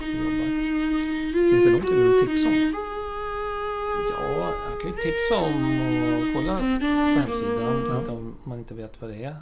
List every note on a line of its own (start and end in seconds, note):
0.00 1.33 D#4
1.33 1.79 F4
1.83 2.26 F#4
2.26 2.72 D#4
2.73 4.97 G#4
4.97 5.41 A#4
5.41 6.55 D#4
6.58 6.80 C4
6.80 7.26 D4
7.26 8.17 A#3